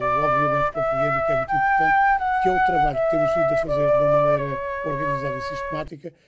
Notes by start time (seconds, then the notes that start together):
0.00 D5
0.74 E5
1.47 G5
2.18 F#5
2.92 E5
3.67 D5
4.37 C#5